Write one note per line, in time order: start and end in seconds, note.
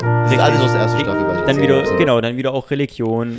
0.00 1.03 A#2
0.00 1.06 D4
0.00 1.05 F4
0.00 1.54 A#4
1.04 1.29 D#3
1.04 1.57 D#4
1.04 1.32 G4
1.32 1.55 F3
1.32 1.58 G#4
1.54 1.81 G3
1.54 1.83 A#3
1.54 2.07 A#4
1.54 2.06 D#5
1.82 2.07 A3
1.82 2.07 C4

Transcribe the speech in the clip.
Das Richtig. ist alles aus der ersten Staffel, was ich Dann wieder, genau, dann wieder auch Religion